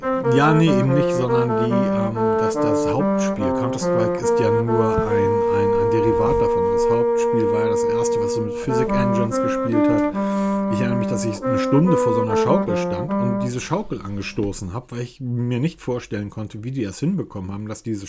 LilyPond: \new Staff \with { instrumentName = "bassoon" } { \time 4/4 \tempo 4 = 142 c'8 ais8 a8 g8 f4 ais8 a8 | g4 a4 d4 g4 | c4 f4 ais4 a4 | ais1~ |
ais1~ | ais8 a8 g4 c'4 d'4 | g2. c'4 | b4 a8 g8 f4 g4 | }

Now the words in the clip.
ja, nee, eben nicht, sondern die, ähm, dass das Hauptspiel, Counter-Strike ist ja nur ein, ein, ein Derivat davon. Das Hauptspiel war ja das erste, was so mit Physic Engines gespielt hat. Ich erinnere mich, dass ich eine Stunde vor so einer Schaukel stand und diese Schaukel angestoßen habe, weil ich mir nicht vorstellen konnte, wie die das hinbekommen haben, dass diese